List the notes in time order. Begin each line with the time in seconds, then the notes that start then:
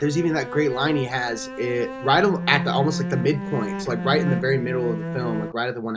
0.00 B3
1.08 C4
2.21 F3
3.29 G3
3.87 F3
4.43 E3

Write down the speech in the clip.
There's even that great line he has it right at the almost like the midpoint, so like right in the very middle of the film, like right at the one